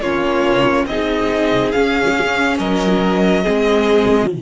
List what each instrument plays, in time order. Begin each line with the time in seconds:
0.00 cello A#3, viola C#4, violin F4 C#5
0.85 cello C4, viola D#4, violin G#4 D#5
1.71 viola C#4, cello C#4, violin F5
2.58 cello F#3, violin A#4 D#5
3.43 cello G#3, viola C4, violin G#4